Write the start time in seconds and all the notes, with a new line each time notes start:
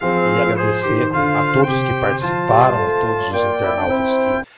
0.00 F3 C4 G#4 F5
0.54 G#4 C5
0.82 D#3 G4
1.12 D3 F4 F5
1.63 C3 G4 G5
2.21 F3 F4 A5
2.48 G3
2.76 A3
3.16 C#5
3.31 A#3 D5 G5
3.63 E4
3.76 D4
3.87 C4 E4 C5